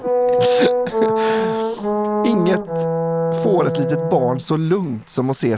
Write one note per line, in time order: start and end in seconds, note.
0.00 0.88 B3
0.88 1.76 A3
1.79 2.64 G#3
2.64 4.41 E3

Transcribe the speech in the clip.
Inget får ett litet barn så lugnt som att se